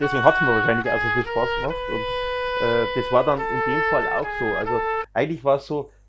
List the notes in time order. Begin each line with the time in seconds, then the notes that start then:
0.00 F#4
0.84 G#4
1.25 A#4
1.69 B4
3.37 A4
4.23 G#4
4.64 A4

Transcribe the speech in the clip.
Deswegen hat es mir wahrscheinlich auch so viel Spaß gemacht und äh, das war dann in dem Fall auch so. Also eigentlich war es so,